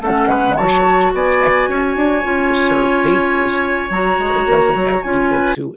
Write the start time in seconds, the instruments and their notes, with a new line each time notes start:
0.00 bassoon A3, clarinet C#4, oboe A4, flute F#5
0.28 bassoon G#3, oboe B4
0.56 bassoon F#3, clarinet F#4, oboe C#5, flute A5
1.14 bassoon B3, oboe D5, flute G#5
1.68 bassoon C#4, oboe C#5
1.96 bassoon D4
2.23 bassoon C#4, clarinet F4
3.90 bassoon F#3, clarinet F#4, flute A#5
4.18 bassoon G#3
4.45 bassoon A#3
4.75 bassoon F#3
5.02 bassoon C#4, clarinet F4, flute G#5
5.31 oboe B4